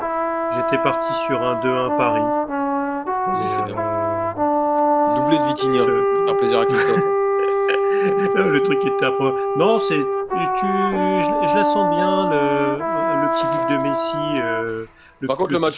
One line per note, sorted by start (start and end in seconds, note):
0.00 1.86 E4
1.86 2.47 D4
2.47 3.06 C#4
3.06 3.68 F#4
3.76 4.35 E4
4.35 5.58 D4
5.58 10.26 G4
10.29 10.92 F#4
10.94 12.78 D4
12.78 14.66 E4